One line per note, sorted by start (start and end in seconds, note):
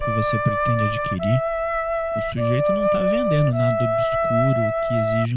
0.00 1.17 D5
1.18 2.35 E5
2.36 3.51 D5
3.51 5.25 E5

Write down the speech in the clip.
que você pretende adquirir. O sujeito não está vendendo nada obscuro que exige